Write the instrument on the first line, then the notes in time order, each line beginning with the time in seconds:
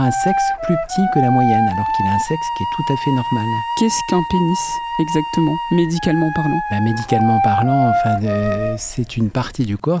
flute
0.00 G5
0.57 E5
0.88 F#5
1.14 G5
1.70 A5
2.25 A#5
5.93 G#5
7.07 G5
7.63 F5
8.23 D#5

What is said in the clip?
un sexe plus petit que la moyenne alors qu'il a un sexe qui est tout à fait normal qu'est-ce qu'un pénis exactement, médicalement parlant? Bah, Médicalement parlant, enfin, euh, c'est une partie du corps,